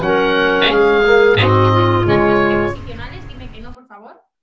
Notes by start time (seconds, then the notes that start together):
0.00 F#3 C#4 A#4 F#5
0.69 G#3 G#4 F5
1.04 A#3
1.35 G#2 C4 F#4 D#5
1.72 F4
2.04 C#3 G#3 C#5